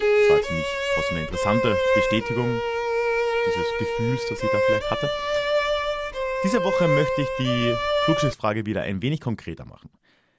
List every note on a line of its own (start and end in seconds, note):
0.00 0.42 G#4
0.42 1.30 C#5
1.32 2.19 C5
2.19 4.38 A#4
4.39 4.81 C5
4.81 6.12 D5
6.13 7.44 C5
7.44 8.32 D5